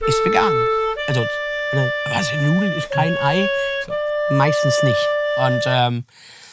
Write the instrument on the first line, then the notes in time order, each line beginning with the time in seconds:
clarinet
0.01 A4
0.96 D5
2.90 C#5
3.88 D5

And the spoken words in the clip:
ist vegan. Also, was, Nudeln ist kein Ei? So, meistens nicht. Und ähm,